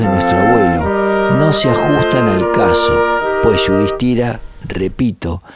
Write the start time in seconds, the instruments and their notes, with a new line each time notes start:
0.00 bassoon F3, clarinet C4, oboe A4, flute F5
0.79 bassoon G3, clarinet G4, oboe A#4, flute D#5
1.62 bassoon A3, clarinet F4, oboe C5
2.39 bassoon A#3, oboe A#4, flute D5
3.19 bassoon D#3, clarinet G4, flute D#5